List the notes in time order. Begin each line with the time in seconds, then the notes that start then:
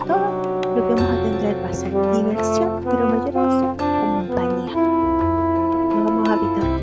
0.01 F#3
1.88 G3
2.32 A3
2.83 B3
3.30 C4
3.75 D4
4.24 B3
4.70 E4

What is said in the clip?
todo lo que vamos a tener va a ser diversión, pero mayor eso, compañía nos vamos a brindar